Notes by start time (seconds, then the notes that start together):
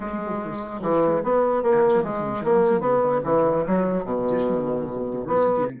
0.00 G#3
0.81 E3
1.23 B3
1.63 A#3
2.03 G#3
2.44 A#3
2.80 B3
3.24 E3
3.66 F#3
4.04 B2
5.27 B3